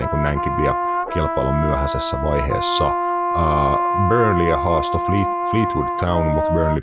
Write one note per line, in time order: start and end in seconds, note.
0.00 0.35 E4
0.35 1.06 F4
1.07 2.49 E4
2.49 6.06 F4
6.07 6.78 D#4